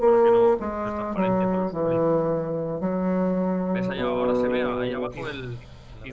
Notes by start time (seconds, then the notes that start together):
0.00 A#3
0.60 G#3
1.16 F#3
1.72 E3
2.80 F#3
3.95 B2